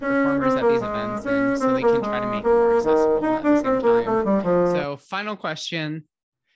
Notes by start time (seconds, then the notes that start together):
0.01 C#4
0.40 C4
0.60 A#3
0.79 G#3
1.24 C#4
1.59 C4
1.81 A#3
2.01 G#3
2.43 A#3
2.83 D#3
3.20 D#4
3.43 D4
3.63 C4
3.82 A#3
4.05 A3
4.24 G3
4.43 F3